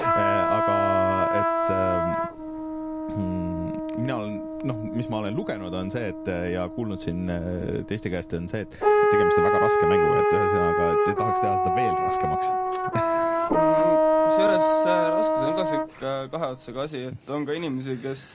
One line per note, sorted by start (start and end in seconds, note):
0.00 2.31 E4
2.31 8.78 D#4
8.82 11.16 G#4
11.16 12.92 F#4
12.92 13.51 E4
13.53 15.88 D#4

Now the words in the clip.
aga et ähm, mina olen, noh, mis ma olen lugenud, on see, et äh, ja kuulnud siin äh, teiste käest, on see, et et tegemist on väga raske mänguga, et ühesõnaga, et ei tahaks teha seda veel raskemaks. Mm, kusjuures see raskus on ka niisugune kahe otsaga asi, et on ka inimesi, kes